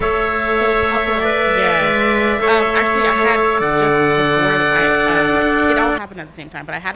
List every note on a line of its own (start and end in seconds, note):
0.00 1.79 A3
0.00 1.18 A4
0.00 1.20 C#5
0.00 3.60 E5
1.20 2.39 B4
1.20 2.40 D5
1.79 2.39 G#3
2.39 3.60 A3
2.39 5.98 A4
2.39 3.59 C#5
3.59 4.79 D3
3.59 5.98 D5
3.59 5.98 F#5
4.79 5.98 D4